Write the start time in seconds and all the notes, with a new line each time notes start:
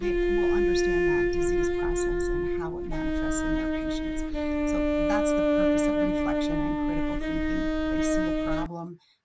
0.01 F4
2.89 D#4
4.32 D4
7.21 D#4